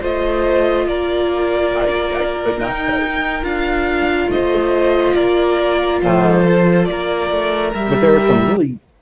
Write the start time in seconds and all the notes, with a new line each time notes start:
0.00 A3 F4 C5 D#5
0.86 A#3 A#4 D5
2.57 D#4 G5
3.42 D4 F4 F5
4.27 A3 C5 D#5
5.14 A#3 A#4 D5
6.02 F3 A4 C5
6.85 A#3 A#4 D5
7.30 A3
7.74 G3 G4 E5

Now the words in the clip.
I I, could be wrong. I could not tell you. You could be. Um, but there are some really